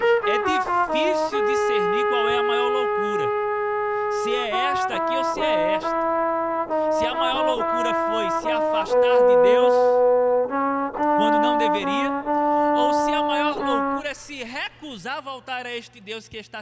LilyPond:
\new Staff \with { instrumentName = "trombone" } { \time 4/4 \tempo 4 = 137 ais'8 gis'8 fis'8 f'8 dis'4 gis'4~ | gis'1~ | gis'2~ gis'16 fis'4 e'8.~ | e'16 dis'4 e'2 dis'8.~ |
dis'16 e'8 dis'8 e'2 dis'8.~ | dis'16 b2.~ b8. | cis'4 d'2 cis'4 | d'2. cis'4 | }